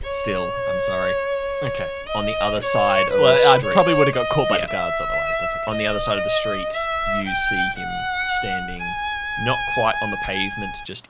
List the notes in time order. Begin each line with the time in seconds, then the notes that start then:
0.03 C#5
2.06 D#5
2.61 C#5
3.10 B4
3.62 C#5
4.13 D#5
4.67 E5
5.70 D#5
6.72 E5
7.25 G5
7.75 F#5
8.79 G#5